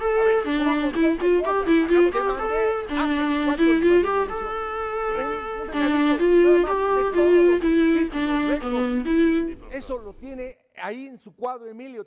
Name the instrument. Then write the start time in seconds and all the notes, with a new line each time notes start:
viola
0.00 A4
0.44 D4
0.94 E4
1.20 F4
1.44 G4
1.66 E4
1.88 F4
2.12 G4
2.38 A4
2.89 D4
3.57 E4
3.81 F4
4.03 G4
4.29 A4
5.72 D4
6.18 F4
6.66 G4
7.13 F4
7.61 E4
8.13 D4
8.60 B3
9.05 E4